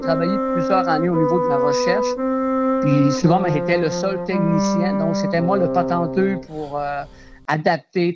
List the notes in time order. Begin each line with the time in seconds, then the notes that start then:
0.00 C4
1.11 B3
2.15 C4
3.21 F3
4.29 G3
5.35 C3